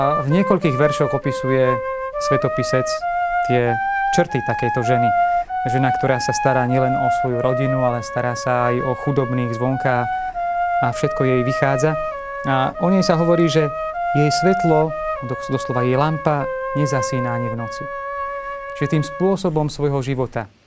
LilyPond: \new Staff \with { instrumentName = "flute" } { \time 4/4 \tempo 4 = 99 d''8 c''8 d''4 c''4. d''8 | dis''4 f''4 g''4 gis''4 | f''4 fis''4 gis''4 f''4 | dis''4 cis''2. |
fis''4 f''4 dis''2 | cis''4 dis''2 f''4~ | f''8 dis''8 cis''2 c''4~ | c''4 cis''2. | }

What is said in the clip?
v niekoľkých veršoch opisuje svetopisec tie črty takejto ženy. Žena, ktorá sa stará nielen o svoju rodinu, ale stará sa aj o chudobných zvonka a všetko jej vychádza. A o nej sa hovorí, že jej svetlo, doslova jej lampa, nezasína ani v noci. Čiže tým spôsobom svojho života,